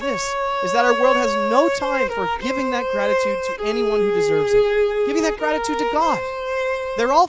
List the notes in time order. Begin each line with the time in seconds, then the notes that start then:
0.00 C#5
1.80 C5
2.09 A#4
2.41 C5
3.57 G#4
5.38 A#4
6.01 C5